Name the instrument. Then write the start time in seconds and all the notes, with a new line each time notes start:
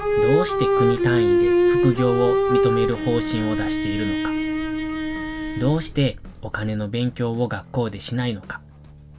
viola
0.00 G#4
0.48 G4
0.97 F4
1.96 G4
2.94 D#4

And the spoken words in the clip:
どうして国単位で副業を認める方針を出しているのか。どうしてお金の勉強を学校でしないのか。